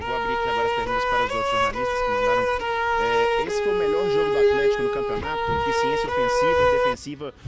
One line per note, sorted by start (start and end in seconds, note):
0.00 0.86 A#4
0.86 1.29 B4
1.29 1.72 C#5
1.74 2.59 B4
2.59 3.46 A#4
3.47 5.21 G#4
5.23 6.08 A#4
6.08 6.94 B4